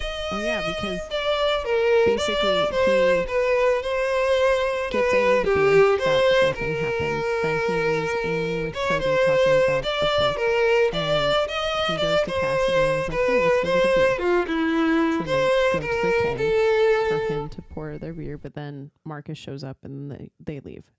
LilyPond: \new Staff \with { instrumentName = "violin" } { \time 4/4 \tempo 4 = 110 dis''2 d''4 ais'4 | d''4 c''4 b'4 c''4~ | c''4 b'4 g'4 c''4 | ais'1 |
cis''8 c''4. d''4 ais'4 | d''4 dis''4 d''8 c''4. | b'4 c''4 f'8 e'4. | c''4 ais'4 a'2 | }